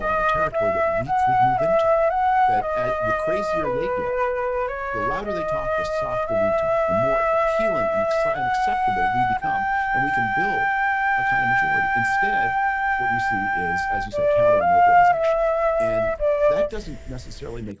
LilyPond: \new Staff \with { instrumentName = "flute" } { \time 4/4 \tempo 4 = 115 dis''4 e''4 fis''4 e''4 | fis''4 dis''2 b'4~ | b'4 cis''4 dis''2 | e''1 |
fis''2 g''2~ | g''1~ | g''2. d''4 | f''4 e''2 d''4 | }